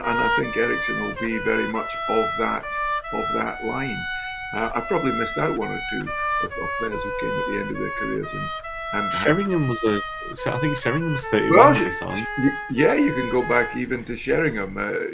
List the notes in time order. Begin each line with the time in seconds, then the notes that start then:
0.02 A#4
0.42 D5
1.16 C5
1.30 B4
1.73 E5
2.61 D5
3.03 E5
3.45 F#5
4.73 E5
5.60 F#5
6.06 D5
6.49 C#5
6.90 B4
7.73 C#5
8.22 D#5
8.62 E5
9.48 D#5
10.37 B4
10.81 C#5
11.00 B4
11.22 A4
12.07 G#4
12.76 A4
12.95 B4
13.38 G#4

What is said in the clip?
and I think Eriksen will be very much of that of that line. Uh, I probably missed out one or two of, of players who came at the end of their careers and and Sheringham was a. I think Sheringham was 31 well, when he signed. you- yeah, you can go back even to Sheringham, uh,